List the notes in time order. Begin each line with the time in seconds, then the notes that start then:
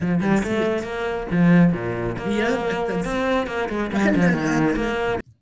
0.00 F3
0.21 G3
0.43 A3
0.83 A#3
1.31 F3
1.73 A#2
2.18 A#3
3.04 C4
3.46 A#3
3.69 G#3
3.92 G3
4.15 F3
4.32 D#3
4.75 A#3